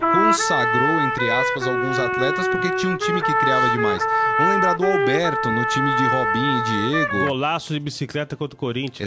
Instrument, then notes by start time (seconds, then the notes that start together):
trumpet
0.01 E4
0.37 A4
1.18 B4
1.60 F#4
3.00 G#4
3.21 A4
3.76 G#4
3.99 A4
4.81 G4
5.23 A4
6.92 D5
7.08 C#5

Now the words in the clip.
consagrou, entre aspas, alguns atletas porque tinha um time que criava demais. Vamos lembrar do Alberto no time de Robinho e Diego. Golaço de bicicleta contra o Corinthians.